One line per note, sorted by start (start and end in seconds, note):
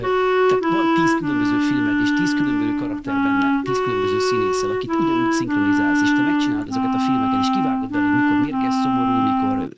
0.01 0.61 F#4
0.61 1.21 E4
1.21 3.02 D4
3.04 3.63 C#4
3.63 4.84 F#4
4.85 5.45 E4
5.45 6.66 D4
6.68 7.89 C4
7.90 8.49 D4
8.49 9.67 C4